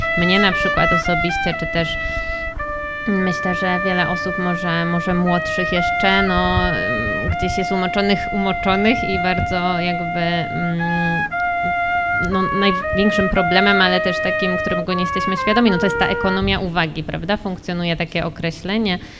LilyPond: \new Staff \with { instrumentName = "trumpet" } { \time 4/4 \tempo 4 = 117 e''4 d''8 e''8 f''8 g''8 e''4~ | e''4 d''2.~ | d''2~ d''16 dis''4 f''8.~ | f''16 dis''2 f''4.~ f''16~ |
f''1~ | f''4 gis''4 f''2 | cis''4 dis''4 f''4 dis''4~ | dis''4 cis''4 c''8 ais'4. | }